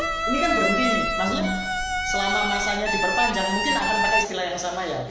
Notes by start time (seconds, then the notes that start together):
0.00 E5
1.43 F#5
2.85 A5
3.33 A#5
3.81 A5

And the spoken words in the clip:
Ini kan berhenti nih, maksudnya selama masanya diperpanjang mungkin akan pakai istilah yang sama ya.